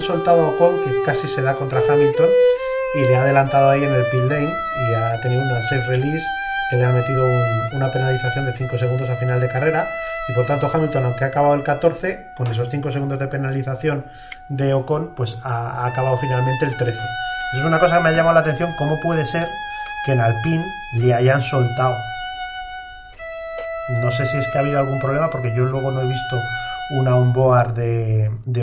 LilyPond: \new Staff \with { instrumentName = "violin" } { \time 4/4 \tempo 4 = 70 g'2 a'8 b'8 c''4 | d''4 e''4 fis''4 g''4 | e''4 fis''4 e''2~ | e''2 fis''2~ |
fis''2~ fis''8 a''4 fis''8~ | fis''4. gis''2~ gis''8~ | gis''8 fis''2~ fis''8 e''4~ | e''2 fis''2 | }